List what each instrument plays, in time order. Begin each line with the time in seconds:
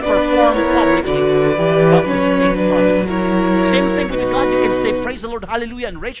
0.00 cello B3, viola D4, violin B4 D5
0.52 viola E4, violin A#4 C#5
1.03 cello D3, viola F#4, violin B4 D5
1.57 cello E3, viola G4
2.04 cello F#3, viola C#4, violin C#5
2.54 viola D4, violin B4
3.07 viola E4, violin A#4 C#5
4.07 cello B2, viola D#4, violin F#4 B4